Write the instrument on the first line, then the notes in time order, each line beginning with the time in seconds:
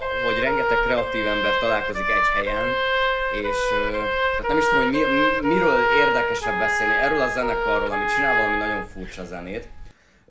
oboe
0.00 C5
0.45 A#4
0.96 C5
1.94 D5
2.45 C5
3.43 B4
3.92 C5
4.43 A#4
4.93 C5
5.43 A#4
6.41 G#4
7.41 A#4
7.90 G#4